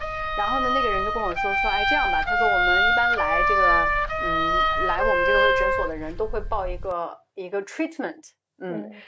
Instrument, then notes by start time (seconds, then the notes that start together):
oboe
0.00 D#5
1.35 G5
2.26 F5
3.17 D5
4.08 D#5
4.98 C5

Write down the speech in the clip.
然后呢，那个人就跟我说：“说哎，这样吧，他说我们一般来这个，嗯，来我们这个诊所的人都会报一个一个 treatment。”嗯，